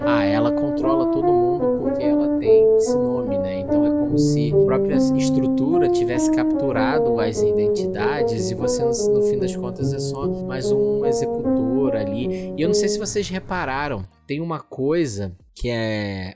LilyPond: \new Staff \with { instrumentName = "tuba" } { \time 4/4 \tempo 4 = 147 d'2 e'4 f'4 | b8 cis'8 d'4 a4 b4 | cis'4 d'4 d4 g4 | c'2 f'4 dis'4 |
cis'8 c'8 ais4 gis4 fis8 gis8 | ais8 fis8 b8 ais8 gis4 fis4 | cis4 fis4 gis4 ais4 | c'4 cis'4 fis4 gis4 | }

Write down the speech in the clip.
Ah, ela controla todo mundo porque ela tem esse nome, né? Então é como se a própria estrutura tivesse capturado as identidades e você, no, fim das contas, é só mais um executor ali. E eu não sei se vocês repararam, tem uma coisa que é.